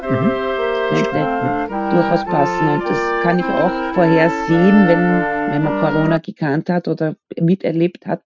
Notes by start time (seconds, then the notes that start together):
0.00 C4 G4 C5 E5
0.56 A#3
1.11 A3 C4 F5
1.40 D4
1.68 G3 E4 A#4 G5
2.24 F3 F4 A4 A5
2.79 A#3 D5 G5
3.37 C4 E4 C5
3.64 A#4
3.92 C#4 A4 A5
4.47 D4 F5
5.06 D3
5.61 G3 A#4 D5
5.92 D#5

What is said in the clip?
Mhm. Das könnte ja durchaus passen. Und das kann ich auch vorhersehen, wenn, wenn man Corona gekannt hat oder miterlebt hat,